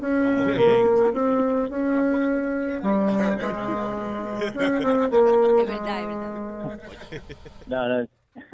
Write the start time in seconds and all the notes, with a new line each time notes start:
0.00 C#4
0.57 A#3
1.13 C4
1.69 C#4
2.82 G3
3.41 G#3
4.53 C#4
4.82 C4
5.10 A#3
5.66 G#3